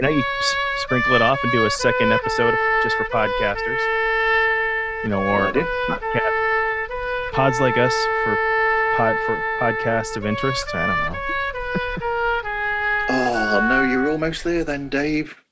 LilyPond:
\new Staff \with { instrumentName = "oboe" } { \time 4/4 \tempo 4 = 135 cis''2 d''4 cis''4 | b'4 a'2 b'4 | a'2.~ a'8 cis''8~ | cis''8 b'4 a'2 b'8~ |
b'8 a'2.~ a'8~ | a'2. cis''4 | d''4 cis''4 b'4 ais'4 | gis'2 fis'2 | }